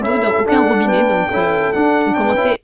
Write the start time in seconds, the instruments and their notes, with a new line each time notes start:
0.00 tuba C#4, trombone E4, horn A4, trumpet E5
0.45 trombone D4, tuba D4, trumpet F#5
0.84 tuba B3, horn B4, trumpet G5
1.26 tuba C#4, trombone E4, horn A4
1.72 trombone D4, tuba D4, trumpet F#5
2.14 tuba B3, horn B4, trumpet G5
2.34 tuba C#4, trombone E4